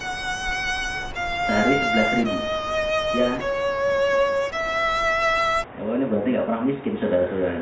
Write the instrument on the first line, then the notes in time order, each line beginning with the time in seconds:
violin
0.00 F#5
1.15 F5
2.24 D#5
3.40 C#5
4.51 E5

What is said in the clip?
Sehari sebelas ribu. Ya. Oh ini berarti nggak pernah miskin saudara-saudara.